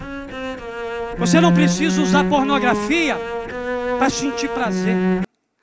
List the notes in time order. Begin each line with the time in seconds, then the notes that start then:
0.00 C#4
0.31 C4
0.58 A#3
1.17 F3
1.75 F#3
2.34 G#3
2.90 A#3
3.51 B3
4.08 A#3
4.64 F#3